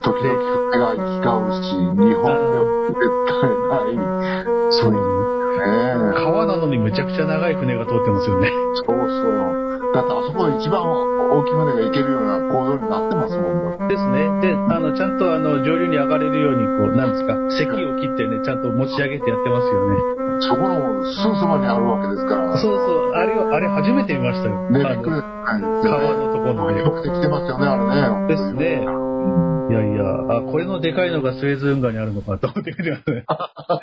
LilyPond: \new Staff \with { instrumentName = "bassoon" } { \time 4/4 \tempo 4 = 61 b4 fis4 ais4 b4 | fis8 ais8 b4 e4 fis4 | b4 c'4 b8 a8 b4 | c'4 a8 f8 g4 c'4~ |
c'2.~ c'8 b8~ | b8 c'4 g4 c'8 b8 a8 | g8 fis4 gis8 a4 e8 f8 | g4 c2. | }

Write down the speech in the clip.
時々船が行き交うし、日本では絶対ない、そう。ね川なのにむちゃくちゃ長い船が通ってますよね。そうそう。だってあそこは一番大きい船が行けるような構造になってますもんだですね。で、あの、ちゃんとあの、上流に上がれるように、こう、なんですか、席を切ってね、ちゃんと持ち上げてやってますよね。そこのすぐそばにあるわけですから。そうそう、あれを、あれ初めて見ましたよ。ね、びっくり、ね、川のところのね。よくできてますよね、あれね。ですね。いやいや、あ、これのでかいのがスエズ運河にあるのかと思って見てますね。